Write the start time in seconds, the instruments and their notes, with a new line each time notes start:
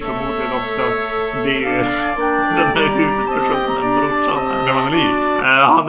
0.00 bassoon A3, clarinet A4, oboe C#5, flute E5
1.62 bassoon D4, oboe D5, flute F5
2.16 bassoon A#3, clarinet D4, flute G5
2.48 bassoon A3
2.72 bassoon G3, clarinet G4, flute A#5
3.26 bassoon C4, oboe D#5, flute A5
3.53 flute G5
3.67 flute A#5
3.80 bassoon D4, oboe D5
4.09 flute A5
4.34 bassoon C4, oboe D#5
4.91 bassoon D4, clarinet F#4, oboe D5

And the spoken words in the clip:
förmodligen också. Det är ju den här huvudpersonen, brorsan här. Vem man är lik? Eh, han